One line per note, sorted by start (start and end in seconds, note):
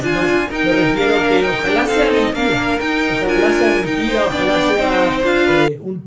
0.00 0.46 D4
0.00 0.49 F4
0.00 0.50 G#5
0.49 0.96 D#4
0.49 1.84 A#4
0.49 0.96 G5
0.96 1.41 A#3
0.96 1.43 D4
0.96 1.42 F5
1.41 1.64 D#4
1.41 1.87 G5
1.64 1.87 D4
1.64 1.88 D4
1.84 2.33 C4
1.84 2.30 A4
1.84 2.10 F5
1.90 2.34 D#4
2.13 2.34 D#5
2.33 2.79 A#3
2.33 2.80 D4
2.33 4.07 A#4
2.33 2.80 F5
2.80 3.25 D#4
2.80 3.26 G5
3.25 3.83 D4
3.25 3.82 F4
3.25 3.85 G#5
3.82 4.29 D#4
3.82 4.31 D#4
3.82 5.24 G5
4.07 4.30 C5
4.31 4.77 B3
4.31 4.75 D4
4.31 4.77 D5
4.75 5.23 C4
4.75 5.21 D#4
4.75 5.46 C5
5.23 5.68 D4
5.23 5.68 F4
5.23 5.68 F5
5.46 5.68 B4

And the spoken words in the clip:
sino me refiero a que ojalá sea mentira, ojalá sea mentira, ojalá sea un